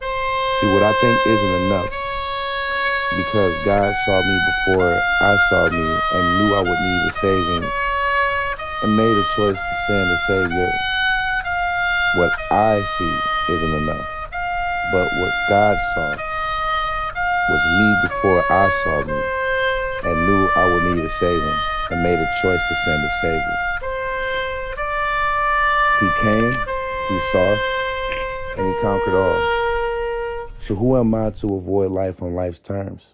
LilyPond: \new Staff \with { instrumentName = "oboe" } { \time 4/4 \tempo 4 = 63 c''2 cis''2 | fis''4 f''4 dis''4 f''8 dis''8 | cis''4 dis''4 f''4 fis''4 | f''4 dis''2 f''4~ |
f''4 dis''4 f''4 cis''4 | c''4 d''4 dis''4 f''4~ | f''4 c''4 d''2 | c''2 ais'2 | }